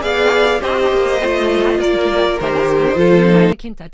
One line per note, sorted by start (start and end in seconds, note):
0.00 0.60 B3
0.00 0.59 G#4
0.00 0.60 D5
0.00 0.61 F5
0.60 0.92 C4
0.60 1.19 G4
0.60 1.78 C5
0.60 1.80 D#5
0.92 1.21 A#3
1.21 1.79 A3
1.21 2.40 F4
1.79 2.38 A#3
1.79 2.97 A#4
1.79 2.39 D5
2.39 2.96 D#3
2.39 2.94 G4
2.39 3.52 C5
2.94 3.52 F3
2.94 3.24 F4
2.94 3.52 A4
3.27 3.52 D#4